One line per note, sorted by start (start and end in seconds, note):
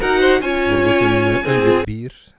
0.00 0.40 D#4
0.00 0.41 F#4
0.00 0.19 A#4
0.00 0.41 F#5
0.19 0.40 C5
0.40 1.43 C#4
0.40 1.44 F4
0.40 1.44 C#5
0.40 1.85 G#5
1.44 1.85 C4
1.44 1.62 D#4
1.44 1.85 G#4
1.62 1.83 F4